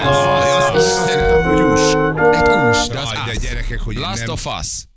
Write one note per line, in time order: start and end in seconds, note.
0.00 0.73 C#3
0.00 0.72 F4
0.00 0.72 C#5
0.00 0.71 G#5
0.72 1.44 F#3
0.72 1.42 A#3
0.72 1.44 A#4
0.72 2.16 F#5
1.42 2.15 D#3
1.42 2.14 C4
1.42 2.15 A4
2.15 2.90 A#3
2.15 2.88 D4
2.15 2.87 A#4
2.15 2.88 F5